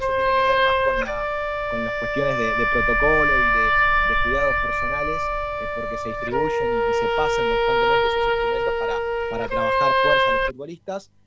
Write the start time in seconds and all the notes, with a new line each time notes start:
0.00 C5
1.06 D5
6.32 A#4
9.50 C5